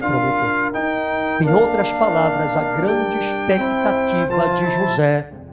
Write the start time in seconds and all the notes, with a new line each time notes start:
0.00 D4 F4 A#4 F5
0.73 D#4 G5
1.41 A#3 D4 F5
2.86 G3 G5
3.57 C4 E4 C5
4.29 F3 F4 A5
4.63 E4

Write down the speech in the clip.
prometeu. Em outras palavras, a grande expectativa de José